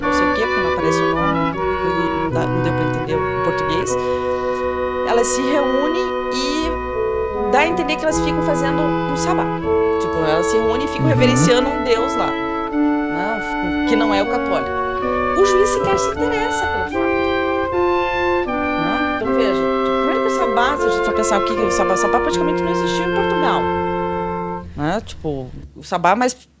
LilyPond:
<<
  \new Staff \with { instrumentName = "oboe" } { \time 4/4 \tempo 4 = 78 d''4 cis''8 d''16 e''16 cis''4 b'4 | cis''4 dis''2.~ | dis''2~ dis''8 b'4.~ | b'8 cis''2 d''8 e''4~ |
e''8 fis''2. d''8~ | d''8 e''8 fis''4 g''4 a''4 | g''4 e''2 f''8 e''8 | d''4 c''2. | }
  \new Staff \with { instrumentName = "saxophone" } { \time 4/4 cis''8 b'4. ais'4 fis'4 | ais'4 b'2.~ | b'2~ b'8 gis'4.~ | gis'8 a'2.~ a'8~ |
a'2 b'8 cis''4. | b'4 a'4 c''2 | d''4 c''2.~ | c''8 ais'4. a'2 | }
  \new Staff \with { instrumentName = "clarinet" } { \time 4/4 d'8 fis'8 g'8 cis'8 fis'8 e'8 dis'4 | fis'1~ | fis'4. b4 e'4.~ | e'2~ e'8 d'4 e'8~ |
e'8 d'2 cis'8 fis'4 | g'4 d'4 g'4 f'4 | d'4 g'2 f'4~ | f'1 | }
  \new Staff \with { instrumentName = "tuba" } { \time 4/4 b4 e4 fis4 b,4 | fis4 b2.~ | b4 a8 gis8 fis8 e4.~ | e8 a2 b4 cis'8~ |
cis'8 d'2 ais4 b8~ | b8 cis'8 d'4 e'4 f'4 | b4 c'4. ais8 a4 | ais4 f2. | }
>>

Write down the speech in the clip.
não sei o quê, porque não aparece o nome, né? Foi li- não, dá- não deu para entender o português. Elas se reúnem e dá a entender que elas ficam fazendo um sabá. Tipo, elas se reúnem e ficam reverenciando um deus lá, né? que não é o católico. O juiz sequer se interessa pelo fato. Né? Então, vejam, tipo, primeiro que o sabá, se a gente for pensar o que que o sabá, o sabá praticamente não existiu em Portugal. Né? Tipo, o sabá mais,